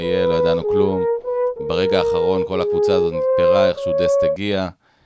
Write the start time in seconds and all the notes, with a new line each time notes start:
0.00 B4
0.61 G#4
0.88 A#4
1.23 B4
1.56 A#4
2.50 G#4
3.11 C5
3.74 C#5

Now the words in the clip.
יהיה, לא ידענו כלום. ברגע האחרון כל הקבוצה הזאת נתפרה, איכשהו דסט הגיע,